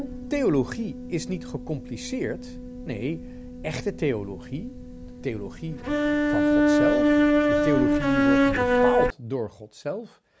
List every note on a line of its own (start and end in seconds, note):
0.00 5.87 B3
5.87 8.01 D4
8.01 8.55 C#4
8.56 9.10 B3